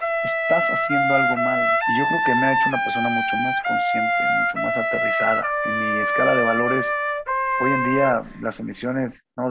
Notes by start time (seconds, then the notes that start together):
0.00 E5
0.89 F5
1.35 E5
1.81 A5
2.71 G5
3.64 F5
4.55 E5
5.42 D5
7.26 C5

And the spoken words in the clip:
estás haciendo algo mal. Y yo creo que me ha hecho una persona mucho más consciente, mucho más aterrizada. En mi escala de valores, hoy en día las emisiones ¿no?